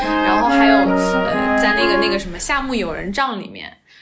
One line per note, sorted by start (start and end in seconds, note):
0.00 0.46 G#3
0.00 0.43 D#4
0.00 0.43 C5
0.00 0.44 G#5
0.43 1.09 C#4
0.43 0.85 C#4
0.43 0.87 G#4
0.43 0.85 F5
0.85 1.28 F#3
0.85 1.30 A#4
0.85 1.72 D#5
1.10 1.21 C4
1.23 1.33 A#3
1.31 1.73 G#3
1.31 1.76 C4
1.31 2.18 G#4
1.73 2.16 C#3
1.73 2.20 F4
1.73 2.20 C#5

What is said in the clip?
然后还有呃，在那个那个什么夏目友人帐里面，